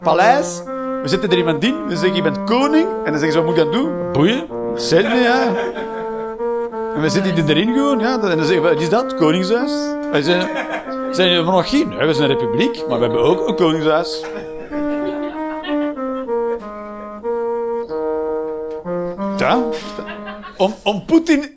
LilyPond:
\new Staff \with { instrumentName = "bassoon" } { \time 4/4 \tempo 4 = 94 f4 c'4 ais8 gis8 g4 | a4 ais4 f4 ais,4 | ais4 a4 ais8 a8 g4 | a4 ais4 c'4 d'4 |
dis'4 c'4 gis4 ais4 | dis2. d'4 | dis'8 d'8 c'8 ais8 gis4 ais4 | dis4. f8 g8 dis8 gis4 | }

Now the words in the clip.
paleis. We zetten er iemand in. We zeggen, je bent koning. En dan zeggen ze, wat moet ik dan doen? Boeien. Zet ja. En we zitten erin gewoon, ja. En dan zeggen we, wat is dat? Koningshuis? Wij zijn, zijn jullie een monarchie? Nee, we zijn een republiek. Maar we hebben ook een koningshuis. Ja. Om, om Poetin